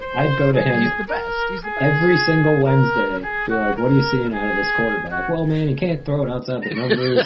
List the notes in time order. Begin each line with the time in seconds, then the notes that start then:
0.00 C5
0.53 G#4
1.07 A#4
1.62 G#4
2.65 A#4
3.22 G#4
3.49 F#4
3.76 A#4
4.32 G#4
5.10 F#4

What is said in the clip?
Like I'd go to him he's the best. He's the best. every single Wednesday. Be like, "What are you seeing out of this quarterback?" Well, man, he can't throw it outside the numbers.